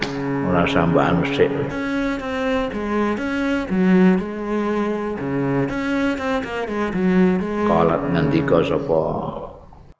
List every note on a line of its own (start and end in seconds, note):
0.00 1.70 C#3
1.70 2.19 C#4
2.20 2.69 C4
2.73 3.17 G#3
3.17 3.67 C#4
3.69 4.18 F#3
4.18 5.17 G#3
5.19 5.69 C#3
5.69 6.18 C#4
6.18 6.42 C4
6.43 6.68 A#3
6.68 6.92 G#3
6.93 7.39 F#3
7.39 7.89 G#3
7.91 8.90 C#3